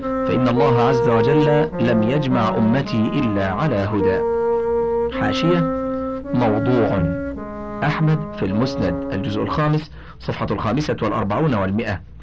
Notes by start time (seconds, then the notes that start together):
0.00 C4
0.54 A#3
1.71 F3
2.28 F#3
2.84 G#3
3.98 A#3
5.10 C4
6.22 C#4
7.35 G#3
8.45 C#3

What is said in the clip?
فإن الله عز وجل لم يجمع أمتي إلا على هدى. حاشية موضوع. أحمد في المسند الجزء الخامس صفحة الخامسة والأربعون والمئة.